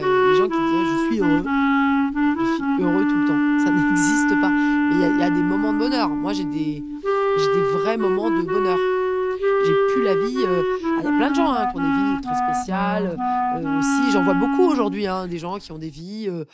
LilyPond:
\new Staff \with { instrumentName = "clarinet" } { \time 4/4 \tempo 4 = 128 fis'4 e'4. d'8 cis'4~ | cis'8 d'8 e'8 cis'8 d'2~ | d'1~ | d'2. g'4~ |
g'4 fis'8 e'8 fis'2 | g'2 fis'4 e'8 d'8 | cis'8 b8 cis'4 b4 fis4 | b4 cis'2. | }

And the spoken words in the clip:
euh, les gens qui disent je suis heureux, je suis heureux tout le temps. Ça n'existe pas. Mais il y, y a des moments de bonheur. Moi, j'ai des, j'ai des vrais moments de bonheur. J'ai pu la vie. ah, Il y a plein de gens hein, qui ont des vies très spéciales aussi. J'en vois beaucoup aujourd'hui, hein, des gens qui ont des vies,